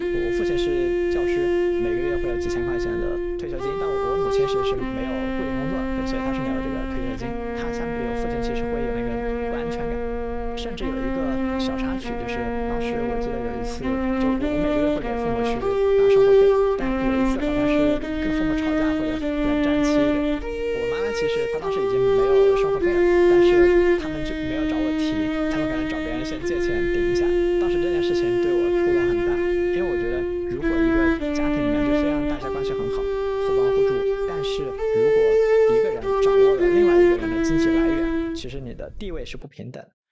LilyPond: \new Staff \with { instrumentName = "viola" } { \time 4/4 \tempo 4 = 50 f'2. g'4 | c'2 ais2~ | ais4 c'4 ais4. c'8 | d'8 ais8 g'4 c'8 d'8 dis'4 |
d'4 ais'4 g'4 f'4 | dis'2 f'2~ | f'4. e'8 d'4 g'4~ | g'4 a'4 g'8 f'8 e'4 | }